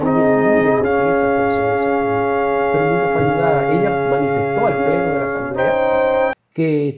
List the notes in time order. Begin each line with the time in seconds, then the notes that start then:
0.00 C4 D#4 G#4 D#5
0.80 C#4 F5
3.18 C#3
4.76 C#4
5.54 D#4 C5 G5